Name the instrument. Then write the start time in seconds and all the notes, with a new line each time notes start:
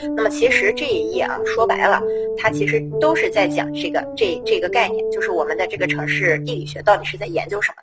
tuba
0.00 D4
0.46 B3
0.91 A3
1.12 B3
1.35 A3
1.58 G3
1.98 A3
2.46 D3
2.91 A3
3.34 D4
3.98 C#4
4.22 B3
4.42 A3
4.66 G3
4.86 A3
5.76 D3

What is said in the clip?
那么其实这一页啊，说白了，它其实都是在讲这个这这个概念，就是我们的这个城市地理学到底是在研究什么？